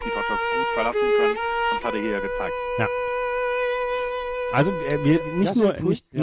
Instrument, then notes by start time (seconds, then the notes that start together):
violin
0.01 A#4
0.93 G#4
1.35 A#4
1.81 B4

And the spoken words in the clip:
die Dodgers gut verlassen können und das hat er hier ja gezeigt. Ja. Also wir, wir nicht nur Puig, nicht ja.